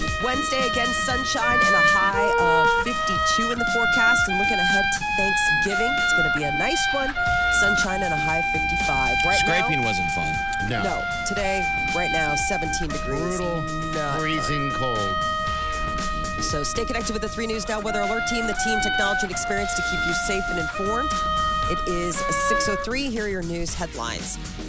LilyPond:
\new Staff \with { instrumentName = "oboe" } { \time 4/4 \tempo 4 = 84 dis''2 d''4 ais'4 | dis''4 f''4 g''4 gis''4 | f''4 g''4 f''4 g''4~ | g''2. f''4 |
g''2 dis''2~ | dis''1~ | dis''4 f''4 fis''4 f''4~ | f''4 dis''2 cis''4 | }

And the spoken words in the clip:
Wednesday, again, sunshine and a high of 52 in the forecast. And looking ahead to Thanksgiving, it's going to be a nice one. Sunshine and a high of 55. Right Scraping now, wasn't fun. No. no, today, right now, 17 degrees. Brutal, Not fun. freezing cold. So stay connected with the 3 News Now Weather Alert Team, the team, technology, and experience to keep you safe and informed. It is 6.03. Here are your news headlines.